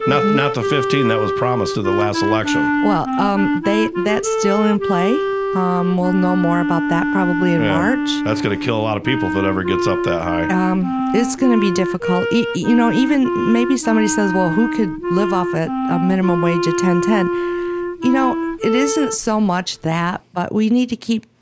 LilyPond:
\new Staff \with { instrumentName = "clarinet" } { \time 4/4 \tempo 4 = 100 a'4 g'2 f'8 e'8 | d'4 c'8 d'8 e'8 f'16 g'16 a'4 | g'2 d'2~ | d'2. dis'4 |
f'4 dis'4 c'4 f'4 | ais'4 dis'4 f'4 dis'4~ | dis'4 f'4 c'4 f'4~ | f'2 e'4 a'4 | }